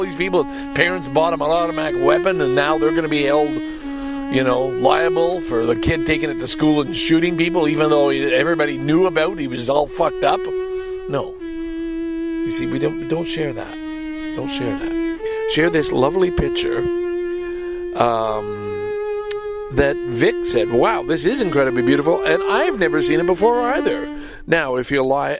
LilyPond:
\new Staff \with { instrumentName = "viola" } { \time 4/4 \tempo 4 = 79 cis'2 dis'8 f'8 fis'8 e'8 | dis'4 cis'4 fis'4 e'4~ | e'8 dis'8 e'2.~ | e'4 fis'2 e'4~ |
e'2 dis'4 cis'8 e'8 | a'8 gis'16 fis'16 f'2. | gis'2 f'2 | dis'8 f'8 g'4 f'8. dis'16 d'4 | }